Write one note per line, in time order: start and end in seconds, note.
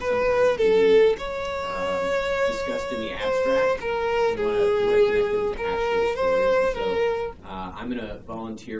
0.00 0.57 B4
0.57 1.16 A4
1.18 3.19 C#5
3.19 3.78 C5
3.80 4.37 A#4
4.37 5.54 G#4
5.57 6.15 A#4
6.15 6.74 C5
6.74 7.33 A#4